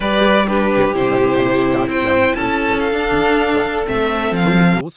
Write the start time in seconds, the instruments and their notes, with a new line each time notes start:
0.00 cello G3, viola G4, violin B4 D5
0.47 viola D4, violin G4 B4
0.93 cello C3, viola E4, violin C5
1.87 cello C4, violin C5 G5
2.34 cello C#4, violin A4 A5
2.79 violin F5
2.91 cello D4, viola D4
3.85 cello A3, viola C4, violin E5
4.31 cello F3, violin F5